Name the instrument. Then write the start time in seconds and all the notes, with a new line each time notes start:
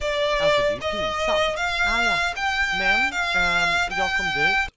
violin
0.00 D5
0.81 D#5
1.56 F5
2.36 G5
3.11 F5
3.90 G5